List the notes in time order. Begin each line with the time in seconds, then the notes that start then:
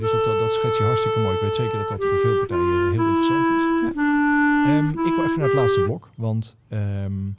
0.00 A4
1.98 G4
2.49 F4
2.94 E4
3.93 D4
4.93 E4
5.39 G4